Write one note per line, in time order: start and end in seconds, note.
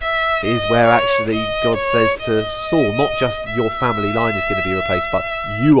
0.01 0.42 E5
0.42 0.83 D#5
0.83 1.26 C#5
1.31 1.73 D#5
1.73 2.17 C#5
2.19 3.46 D#5
3.46 5.74 E5